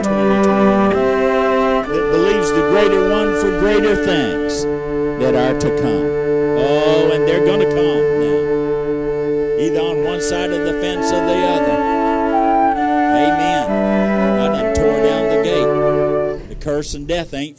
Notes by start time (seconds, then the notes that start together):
0.00 G3 G4 B4 D5
0.93 C4 C5 E5
1.83 D4 A4 D5 F#5
3.66 D4 A4
4.58 D3
10.04 D4
10.94 C#4 E4 A5
11.40 D4
11.83 E4
12.31 G5
12.74 D4 F#5
13.66 G3 B4 E5
14.13 C#4
14.33 B3
14.56 A3 C#4 A4
15.47 D3 F#4 D5